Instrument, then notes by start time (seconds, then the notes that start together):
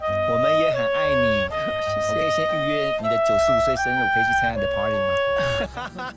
clarinet
0.00 D#5
0.73 C#5
1.49 D#5
3.02 E5
3.76 G5
4.54 C#5